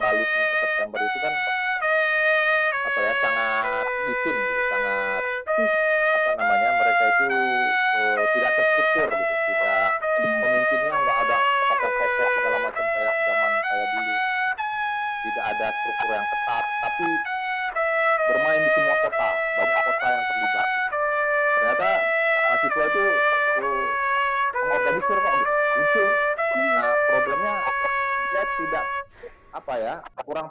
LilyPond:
\new Staff \with { instrumentName = "trumpet" } { \time 4/4 \tempo 4 = 66 dis''4 fis''4 dis''4 cis''4 | b'2 dis''4 f''4 | fis''4 dis''4 e''4 dis''4 | cis''4 b'4 e''4 fis''4 |
gis''2. fis''8 e''8 | dis''4 e''4 fis''4 d''4 | e''4 d''4 cis''4 b'8 cis''8 | d''4 e''8 d''8 cis''2 | }